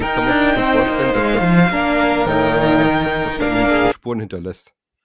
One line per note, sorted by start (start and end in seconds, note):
0.00 1.69 D#4
0.00 0.27 D#4
0.00 0.55 A#4
0.00 1.13 G5
0.27 0.55 D4
0.55 0.83 C4
0.55 1.70 C5
0.87 1.14 A#3
1.13 1.40 G#3
1.13 2.26 F5
1.40 1.69 F3
1.70 2.25 A#3
1.70 2.28 D4
1.70 3.68 A#4
2.25 3.39 D#3
2.25 3.38 D#4
2.25 3.39 G5
3.38 3.92 A#3
3.38 3.92 D4
3.38 3.92 F5
3.68 3.92 G#4